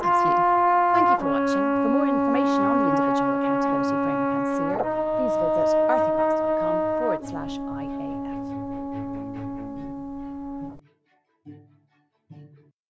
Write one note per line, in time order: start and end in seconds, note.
0.00 1.18 F4
1.18 4.78 C#4
4.79 7.19 D#4
7.19 10.79 C#4